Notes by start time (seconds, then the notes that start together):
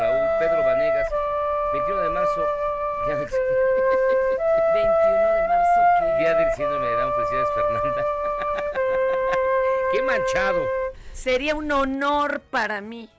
0.00 E5
1.10 D5
3.31 C5
4.38 E5
5.47 F5
6.00 E5
6.58 D5
8.74 C5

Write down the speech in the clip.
Raúl. Pedro Vanegas, 21 de marzo, día del, 21 de marzo, ¿qué? día del síndrome de Down. Felicidades, Fernanda. ¡Qué manchado! Sería un honor para mí.